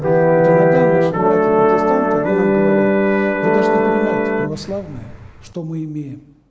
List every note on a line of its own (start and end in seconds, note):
0.00 1.14 E3
0.00 1.13 B3
0.00 1.13 E4
0.00 1.12 G4
1.12 2.26 F#3
1.12 2.28 A3
1.12 4.53 D4
1.12 2.24 A4
2.24 4.53 G3
2.24 3.39 G3
2.24 4.51 B4
3.39 4.52 A3